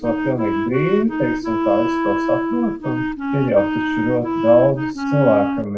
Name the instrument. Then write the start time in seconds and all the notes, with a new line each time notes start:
clarinet
0.00 D#4
0.35 E4
0.70 F#4
1.06 D#4
1.41 E4
2.79 D#4
3.16 C#4
3.51 D#4
4.21 E4
4.73 D#4
4.94 C#4